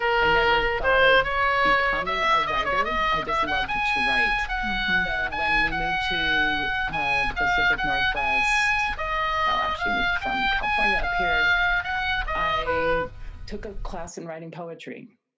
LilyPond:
\new Staff \with { instrumentName = "oboe" } { \time 4/4 \tempo 4 = 147 ais'2 c''4 cis''4~ | cis''4 e''4 dis''8 cis''8 dis''4 | e''8 fis''8 gis''2 fis''4~ | fis''4 gis''4 fis''2~ |
fis''4 gis''4 f''4 fis''4 | gis''2 dis''2 | f''4 g''4 gis''4 f''4~ | f''4 fis''4 dis''4 b'4 | }